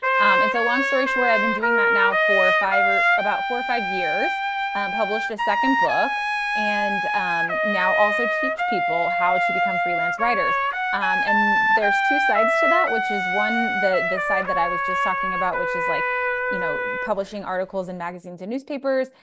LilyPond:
\new Staff \with { instrumentName = "trumpet" } { \time 4/4 \tempo 4 = 112 c''4 cis''4 c''4 ais'4 | dis''4 f''4 g''2~ | g''2 ais''4 gis''4~ | gis''2 dis''2 |
f''2. cis''4 | fis''8 gis''8 a''4 g''4 e''4 | fis''2 e''8 d''8 cis''4~ | cis''4 b'2. | }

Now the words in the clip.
Um, and so, long story short, I've been doing that now for five or about four or five years. Um, published a second book and um, now also teach people how to become freelance writers. Um, and there's two sides to that, which is one the the side that I was just talking about, which is like you know, publishing articles in magazines and newspapers.